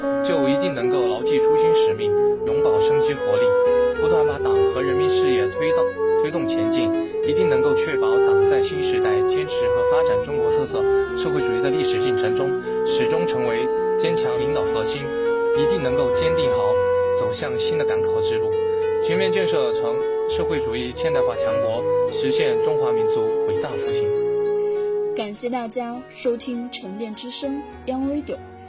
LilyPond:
\new Staff \with { instrumentName = "horn" } { \time 4/4 \tempo 4 = 76 cis'4 fis'8 a'4 gis'8 a'4 | b'4 a'8 g'8 fis'4 b'8 a'8 | e'4 a'4 g'4 fis'4 | b'4 a'8 g'8 fis'2 |
a'2. ais'4 | b'2 a'2~ | a'2~ a'8 b'8 cis''8 b'8 | a'2 gis'2 | }